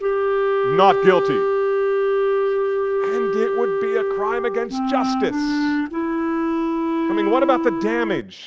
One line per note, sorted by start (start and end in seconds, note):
0.00 4.70 G4
4.70 5.28 C4
5.28 5.87 D4
5.90 8.21 E4